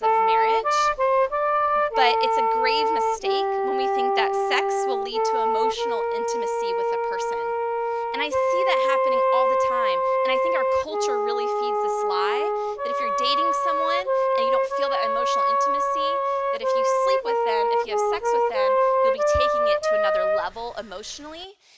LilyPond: \new Staff \with { instrumentName = "saxophone" } { \time 4/4 \tempo 4 = 94 a'4 d''8 c''8 d''4 a'4~ | a'4 g'2. | a'4 ais'2.~ | ais'4 c''2.~ |
c''4 gis'2. | cis''2 c''4 cis''4~ | cis''2 c''4 ais'4 | gis'8 ais'8 c''4 d''4 dis''4 | }